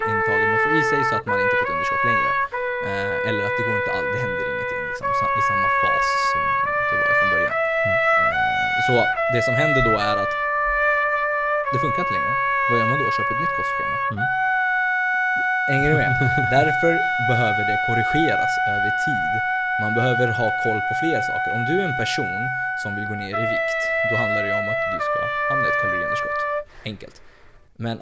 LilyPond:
\new Staff \with { instrumentName = "trumpet" } { \time 4/4 \tempo 4 = 72 a'4. b'8 cis''4 b'4~ | b'2 cis''2 | d''4 e''4 fis''4 e''4 | d''2 cis''2~ |
cis''4 fis''2.~ | fis''1~ | fis''1 | e''2 d''2 | }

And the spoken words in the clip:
intaget man får i sig så att man inte är på ett underskott längre. Eh, eller att det går inte all, det händer ingenting liksom, i samma fas som det var från början. Mm. Eh, så det som händer då är att det funkar inte längre. Vad gör man då? Köper ett nytt kostschema. Mm. Hänger ni med? Därför behöver det korrigeras över tid. Man behöver ha koll på fler saker. Om du är en person som vill gå ner i vikt, då handlar det om att du ska hamna i ett kaloriunderskott. Enkelt. Men